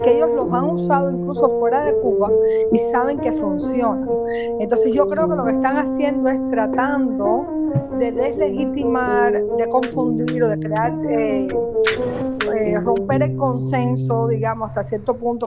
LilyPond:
\new Staff \with { instrumentName = "tuba" } { \time 4/4 \tempo 4 = 133 ais4 f2 ais4 | a8 g8 a4 ais4 dis'8 d'8 | c'4 ais4. a8 g8 f8 | c'1 |
f'8 dis'8 cis'8 c'8 ais8 g8 c'8 ais8 | gis4 ais4 dis2 | dis'8 d'8 c'8 ais8 a8 b8 c'8 gis8 | f8 g8 c2. | }